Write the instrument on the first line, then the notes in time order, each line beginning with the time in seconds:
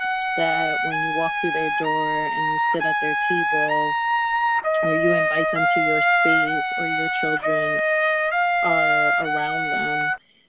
trumpet
0.00 F#5
0.91 G#5
1.84 A#5
2.79 G#5
3.69 A#5
4.63 D#5
5.55 F5
6.46 F#5
7.41 D#5
8.31 F5
9.24 F#5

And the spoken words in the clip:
that when you walk through their door and you sit at their table or you invite them to your space or your children are around them